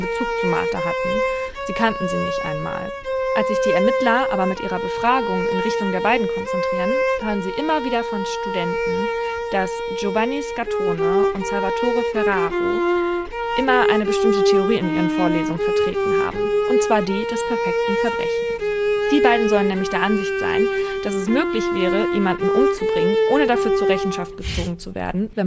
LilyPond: \new Staff \with { instrumentName = "violin" } { \time 4/4 \tempo 4 = 79 ais'4 c''4 cis''2 | c''2 ais'2~ | ais'8 c''4 ais'2~ ais'8~ | ais'2 gis'8 g'8 ais'4 |
gis'16 g'16 f'4 ais'8 gis'8 g'4 dis'8~ | dis'8 gis'8 g'8 gis'4 ais'4.~ | ais'8 gis'4. g'2 | f'4. g'8 a'4 g'4 | }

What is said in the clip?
Bezug zu Martha hatten. Sie kannten sie nicht einmal. Als sich die Ermittler aber mit ihrer Befragung in Richtung der beiden konzentrieren, hören sie immer wieder von Studenten, dass Giovanni Scatone und Salvatore Ferraro immer eine bestimmte Theorie in ihren Vorlesungen vertreten haben, und zwar die des perfekten Verbrechens. Die beiden sollen nämlich der Ansicht sein, dass es möglich wäre, jemanden umzubringen, ohne dafür zur Rechenschaft gezogen zu werden, wenn